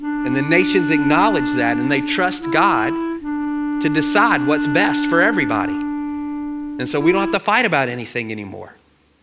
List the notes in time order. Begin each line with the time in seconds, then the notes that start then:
0.00 D4
2.39 E4
3.19 D4
6.96 E4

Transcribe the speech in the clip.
And the nations acknowledge that and they trust God to decide what's best for everybody. And so we don't have to fight about anything anymore